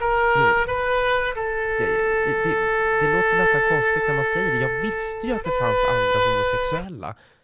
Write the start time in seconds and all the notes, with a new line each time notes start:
0.00 A#4
0.66 B4
1.35 A4
5.44 B4